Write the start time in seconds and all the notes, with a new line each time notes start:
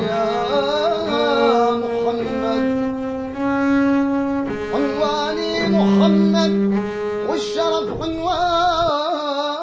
0.00 G#3
1.08 A#3
2.24 C4
3.33 C#4
4.48 G#3
5.63 G3
6.75 G#3